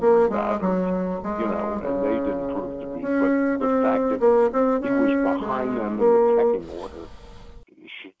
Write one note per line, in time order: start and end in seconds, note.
0.00 0.29 A#3
0.29 0.59 G#3
0.60 1.20 F#3
1.22 1.81 G#3
1.81 3.01 C#3
3.01 3.59 C#4
3.59 4.19 C4
4.20 4.50 A#3
4.52 4.80 C4
4.80 5.39 C#4
5.39 5.98 G#3
5.98 6.58 A#3